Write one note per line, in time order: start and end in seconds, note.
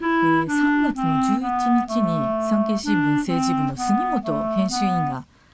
0.00 0.46 E4
0.46 0.93 D4
0.94 1.40 C4
1.40 1.87 B3
1.87 2.81 A3
2.83 3.25 D4
3.25 3.72 C4
3.75 4.22 B3
4.22 4.69 A3
4.69 5.15 B3